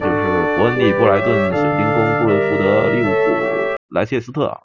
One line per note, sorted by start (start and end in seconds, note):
0.00 0.73 D4
0.00 0.78 F#4
0.00 0.75 A4
0.00 1.13 D5
0.74 1.50 G3
0.74 1.15 B4
0.80 1.51 G4
1.13 1.52 C#5
1.13 1.51 E5
1.51 2.27 D3
1.51 2.27 A4
1.51 3.04 D5
1.51 2.27 F5
2.27 3.03 G3
2.27 3.03 A#4
2.27 3.77 E5
3.03 3.77 A3
3.03 3.41 A4
3.03 3.77 C#5
3.43 3.77 G4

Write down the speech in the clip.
就是伯恩利、布莱顿、水晶宫、布伦福德、利物浦、莱切斯特。